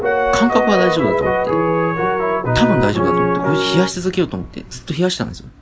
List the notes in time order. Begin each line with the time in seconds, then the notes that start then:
0.00 A#3 F#4 C#5 F#5
0.49 B3 B4 D#5
0.74 A#3
0.97 G#3 E4 E5
1.21 F#3 F#4 D#5
1.46 E3 G#4 C#5
1.95 F#3 F#4 A#4
2.18 E4
2.44 B2 D#4 F#4 B4
2.92 F3 C#4 G#4 C#5
3.41 F#3 F#4 A#4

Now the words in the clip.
感覚は大丈夫だと思って。多分大丈夫だと思って、これで冷やし続けようと思って、ずっと冷やしたんですよ。